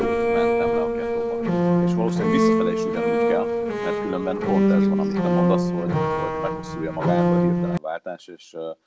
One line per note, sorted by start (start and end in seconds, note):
0.00 1.46 A#3
1.46 2.20 F3
2.22 2.94 A3
2.94 3.68 A#3
3.68 4.42 G#3
4.44 5.17 G3
5.17 5.91 F3
5.91 7.02 D#3
7.05 7.77 F3